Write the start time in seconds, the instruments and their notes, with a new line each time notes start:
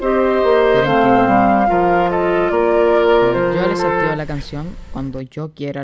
0.00 bassoon C4, clarinet G4, oboe C5, flute D#5
0.43 bassoon A#3
0.84 bassoon A3, clarinet C4, flute F5
1.26 bassoon G3
1.66 bassoon F3, clarinet F4, oboe A#4
2.10 oboe A4, flute D#5
2.50 bassoon A#3, oboe A#4, flute D5
3.33 bassoon F3, flute C5
3.77 oboe A4